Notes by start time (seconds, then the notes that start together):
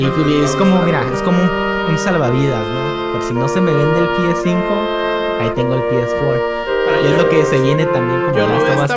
0.00 C4 G4 C5 D#5
1.09 G3 A#4
2.19 A3 F4 C5
3.33 A#3 A#4 D5
4.42 A3 C5 D#5
5.54 A#3 A#4 D5
6.66 D#3 G4 C5
7.76 F3 F4 A4
8.33 D#4 G4